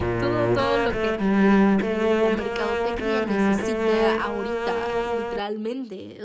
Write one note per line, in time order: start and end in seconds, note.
0.00 0.58 A#2
0.58 0.88 A#3
0.93 1.19 A3
1.19 1.79 G3
1.81 2.38 A3
2.38 2.98 A#3
2.99 3.27 A3
3.27 3.57 G3
3.61 4.20 A3
4.20 5.39 A#3